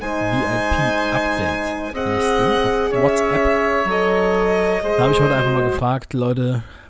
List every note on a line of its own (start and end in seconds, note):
0.00 1.92 G#3
0.00 1.94 D#4
0.00 1.93 C5
0.00 1.94 G#5
1.92 2.89 C4
1.92 3.87 G#4
1.92 2.90 D#5
1.92 2.92 F#5
2.90 3.84 C#4
2.90 4.83 C#5
2.90 3.90 E5
3.84 4.81 F#3
3.84 4.81 A4
3.84 5.80 D#5
4.81 5.79 G#3
4.81 5.30 G#4
4.81 5.79 C5
5.36 5.80 F#4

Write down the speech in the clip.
VIP Update Liste auf WhatsApp. Da habe ich heute einfach mal gefragt, Leute,